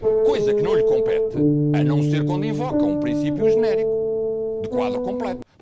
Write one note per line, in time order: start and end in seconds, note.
0.02 0.34 A3
0.34 0.66 G#3
0.66 1.34 A3
1.34 2.69 D3
2.71 3.38 D4
3.38 4.71 A3
4.71 5.38 B3